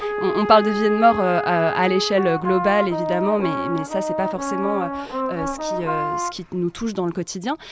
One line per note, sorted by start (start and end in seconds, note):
0.00 2.16 G#4
2.16 2.40 F#4
2.44 2.90 F4
2.90 3.38 D#4
3.40 3.89 C#4
3.89 4.35 D#4
4.35 5.09 C#4
5.11 5.35 C4
5.35 5.58 C#4
5.58 5.82 D#4
5.86 6.34 F4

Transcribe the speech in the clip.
on, parle de vie et de mort à, l'échelle globale, évidemment, mais ça, c'est pas forcément ce, qui, ce qui nous touche dans le quotidien.